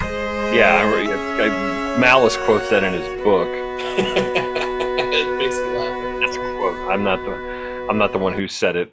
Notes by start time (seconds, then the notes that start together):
0.00 G#3 G#4 C5 D#5
1.04 C#4 C#5 E5
2.10 A#3 F#4 F#5
3.15 B3 B4 D#5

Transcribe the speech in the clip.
yeah, Yeah, I, I, Malice quotes that in his book. it makes me laugh every That's a quote. I'm not the I'm not the one who said it.